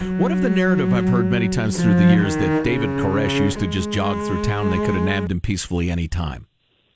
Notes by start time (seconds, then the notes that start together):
0.00 F#3
1.77 F3
2.21 D#3
2.65 C#3
3.55 G#3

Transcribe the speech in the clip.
What of the narrative I've heard many times through the years that David Koresh used to just jog through town and they could have nabbed him peacefully any time?